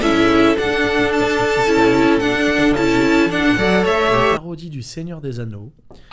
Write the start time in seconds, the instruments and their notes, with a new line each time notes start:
0.00 cello C#4, viola E4, violin A4 E5
0.56 viola D4, cello D4, violin F#5
1.12 violin A5
1.66 cello C#4, viola E4
2.19 cello D4, viola D4, violin F#5
2.76 cello C#4, viola E4, violin A5
3.30 cello D4, viola D4, violin F#5
3.57 cello F#3, viola A4, violin D5
3.83 cello A3, violin C#5 E5
4.11 viola G4